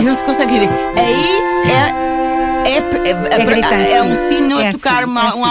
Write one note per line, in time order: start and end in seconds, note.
0.00 0.93 E4
0.00 0.94 G4
0.00 3.58 C5
0.00 0.93 G5
0.93 1.82 F4
0.93 1.80 A5
1.80 2.71 C4
1.80 2.71 E4
1.80 2.69 G5
2.72 4.49 D4
2.72 3.17 F4
2.72 4.49 F5
3.18 3.62 A4
3.62 4.06 G4
3.62 4.49 B4
4.06 4.49 F4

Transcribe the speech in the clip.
Não se consegue gerir. Aí é. É, é, é, gritante, é um sino a é tocar uma, um assim.